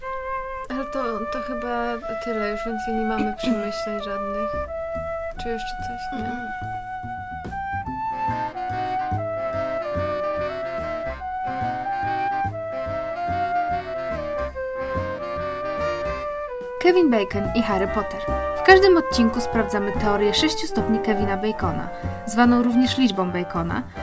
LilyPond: \new Staff \with { instrumentName = "flute" } { \time 4/4 \tempo 4 = 90 c''4 d''2 e''4 | fis''4 e''4 d''4 e''4 | fis''2.~ fis''16 g''8 a''16~ | a''8. fis''4 e''4 d''4 e''16~ |
e''8. fis''4 g''4 e''4 f''16~ | f''8. e''8 d''8 c''4 d''4~ d''16~ | d''8. b'4~ b'16 e''4 d''4 | c''4 b'4 a'4 g'4 | }